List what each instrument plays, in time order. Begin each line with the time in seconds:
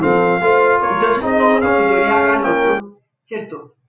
0.00 tuba F3, trombone C4, horn A4, trumpet F5
0.40 tuba A3, trombone F4, horn C5
0.79 tuba A#3, horn A#4, trumpet C#5
1.21 tuba C4, trombone D#4, horn G#4, trumpet D#5
1.60 trombone C#4, tuba C#4, trumpet F5
2.39 tuba A#3, horn A#4, trumpet G5